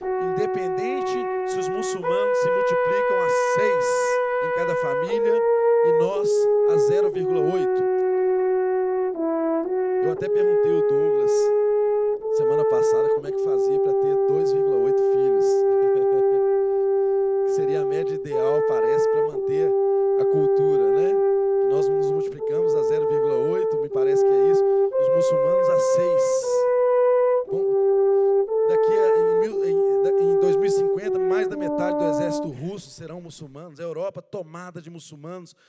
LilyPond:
\new Staff \with { instrumentName = "horn" } { \time 4/4 \tempo 4 = 59 fis'2 b'2~ | b'4 ais'4 gis'4 fis'4~ | fis'4 e'8 fis'8 gis'2 | a'4 g'2.~ |
g'2 a'4 g'4~ | g'2 a'4. g'8~ | g'8 c''4. b'4 g'4 | a'4 g'4. fis'8 d'4 | }